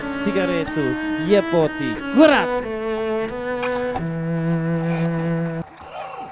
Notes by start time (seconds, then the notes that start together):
0.00 C#4
0.64 D#4
1.29 E4
1.65 D#4
1.99 C#4
2.30 B3
2.63 A3
3.29 B3
3.98 E3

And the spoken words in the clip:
Zigaretto, Jepoti, Kuratz!